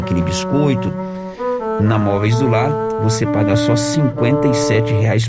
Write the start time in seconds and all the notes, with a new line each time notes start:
0.00 F#3
1.36 B3
1.59 A3
1.84 G#3
2.29 A3
3.22 D4
4.15 D3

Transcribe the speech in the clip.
aquele biscoito, na Móveis do Lar você paga só 57 reais